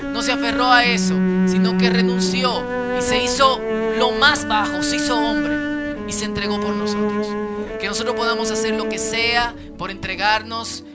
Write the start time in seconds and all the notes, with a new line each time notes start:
0.00 C#4
0.83 F#3
2.51 B3
3.40 A3
4.27 D4
5.95 G#3
7.68 A3